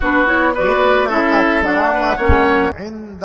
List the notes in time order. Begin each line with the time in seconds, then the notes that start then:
0.00 B3 D4 F#4 B4
0.26 E4 C#5
0.54 F#4 B4 D5
1.08 C#4 E4 A4 E5
1.64 D4 F#5
1.93 B4
2.16 A#3 C#4 C#5